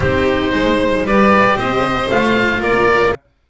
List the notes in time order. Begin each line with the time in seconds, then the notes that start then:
0.00 C4 D#4 G4 C5
0.53 G#3 C5
1.04 G3 G4 B4 D5
1.55 C4 C5 D#5
2.10 A3 F4 F5
2.60 A#3 A#4 D5